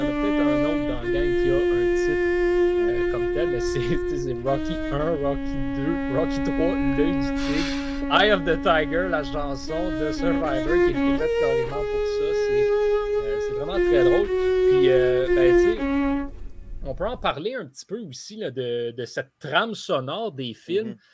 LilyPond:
\new Staff \with { instrumentName = "viola" } { \time 4/4 \tempo 4 = 118 d'2 f'2~ | f'1~ | f'8. dis'4 cis'2~ cis'16~ | cis'1~ |
cis'2. dis'4 | cis'8 dis'8 f'8 cis'8 ais'4 gis'4~ | gis'2. f'4 | fis'2 f'4 cis'4 | }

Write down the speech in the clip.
en a peut-être un autre dans la gang qui a un titre euh, comme tel, mais c'est Rocky 1, Rocky 2, Rocky 3, l'œil du tigre, Eye of the Tiger, la chanson de Survivor qui a été faite carrément pour ça. C'est euh, vraiment très drôle. Puis, euh, ben, tu sais, on peut en parler un petit peu aussi de, cette trame sonore des films.